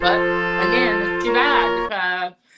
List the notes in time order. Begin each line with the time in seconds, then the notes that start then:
0.00 F3 F4 A4 C5
1.25 A#3 A#4 C#5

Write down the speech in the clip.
But again, it's too bad because